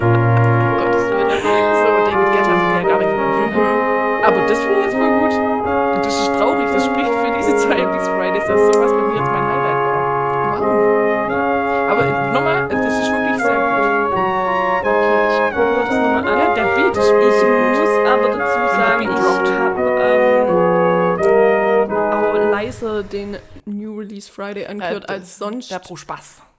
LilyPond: <<
  \new Staff \with { instrumentName = "trumpet" } { \time 4/4 \tempo 4 = 85 ais'2 c''4 d''4 | dis''1 | f''2. dis''4~ | dis''8 cis''2~ cis''8 dis''4 |
f''2 gis''4 f''4 | ais''4 gis''4 fis''4 f''4 | dis''2 f''4 ais'4 | dis''4 cis''4 dis''4 b'4 | }
  \new Staff \with { instrumentName = "saxophone" } { \time 4/4 f'4. g'8 gis'2 | ais'4 gis'4. g'8 gis'4~ | gis'2 ais'2 | gis'1~ |
gis'2. cis''4~ | cis''4 c''4 ais'4 gis'8 ais'8 | c''2 cis''4 fis'4~ | fis'4 gis'4 ais'4 gis'4 | }
  \new Staff \with { instrumentName = "trombone" } { \time 4/4 cis'2 dis'4 f'4 | dis'8 cis'8 c'4 cis'4 dis'4 | cis'1 | c'4 f'2 c'4 |
cis'2 dis'4 cis'4 | fis'8 f'8 dis'4 cis'8 dis'8 f'8 g'8 | gis'2. cis'4 | b2 ais4 dis'4 | }
  \new Staff \with { instrumentName = "tuba" } { \time 4/4 ais,4 ais4 gis4 g8 f8 | g4 gis4 ais4 c'4 | cis'4. c'8 ais8 gis8 fis4 | gis4 cis2 gis4 |
cis'4 cis4 c'4 ais8 gis8 | fis4 gis4 ais8 c'8 cis'4 | gis2 cis'4 fis4 | b4 f4 g4 gis4 | }
>>